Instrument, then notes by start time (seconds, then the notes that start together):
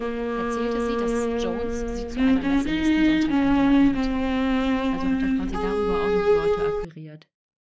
viola
0.00 A#3
2.17 C4
2.43 C#4
2.65 D#4
3.29 C#4
3.94 C4
5.54 G#4